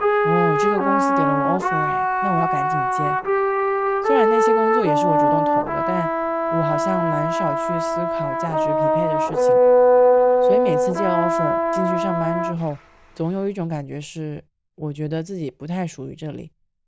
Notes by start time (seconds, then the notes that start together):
0.00 G#4
0.79 C#4
1.61 F#4
3.24 G4
4.04 A4
4.84 D4
5.66 E4
8.50 D#4
9.33 B3
10.94 E4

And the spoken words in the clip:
哦，这个公司给了我 offer，哎，那我要赶紧接。虽然那些工作也是我主动投的，但我好像蛮少去思考价值匹配的事情，所以每次接了 offer 进去上班之后，总有一种感觉是，我觉得自己不太属于这里。